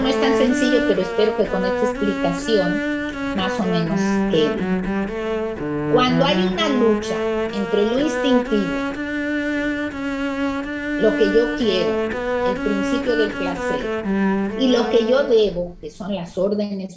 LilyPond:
\new Staff \with { instrumentName = "cello" } { \time 4/4 \tempo 4 = 124 a4 d'4 ais4 b4 | cis'4 d'4. cis'8 b8 a8 | g4 a8 fis8 g8 a4 d8~ | d8 e8 fis8 gis4 a4 ais8~ |
ais8 b4 cis'4 d'4.~ | d'8 cis'4. d'2 | a4 b4 cis'4 d'8 cis'8 | b8 a8 g4 a2 | }